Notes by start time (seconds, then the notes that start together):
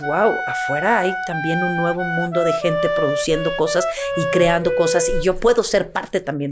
0.00 F#5
1.29 G5
1.96 F#5
2.30 E5
2.60 D5
3.28 C#5
3.64 D5
3.76 E5
3.96 C#5
4.60 B4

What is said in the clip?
wow, afuera hay también un nuevo mundo de gente produciendo cosas y creando cosas y yo puedo ser parte también